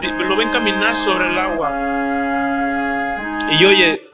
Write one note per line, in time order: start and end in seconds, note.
0.00 1.59 G#3
0.00 1.58 D#4
0.00 1.60 C5
0.00 1.58 G#5
1.59 3.16 C#3
1.59 3.18 C#4
1.59 3.95 G#4
1.59 3.18 F5
3.16 3.95 G#3
3.16 3.95 D#4
3.16 3.95 G#5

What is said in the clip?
lo ven caminar sobre el agua. Y oye,